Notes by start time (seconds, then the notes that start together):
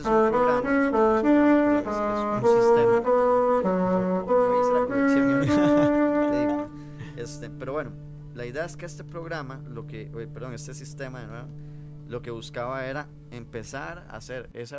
0.04 A3
0.31 B3
0.62 C#4
0.92 A3
1.22 D4
1.84 G#3
2.41 A#3
3.03 B3
3.62 F#3
4.26 B3
4.88 C#4
5.45 D4
6.67 D3